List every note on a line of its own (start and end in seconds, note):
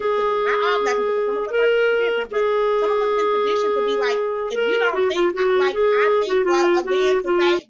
0.00 1.50 G#4
1.50 2.26 A#4
2.31 4.53 G#4
4.53 4.91 A#4
4.92 5.11 F#4
5.13 5.32 F4
5.33 5.71 F#4
5.72 6.27 G#4
6.27 6.44 F#4
6.44 6.82 F4
6.83 7.21 F#4
7.24 7.59 F4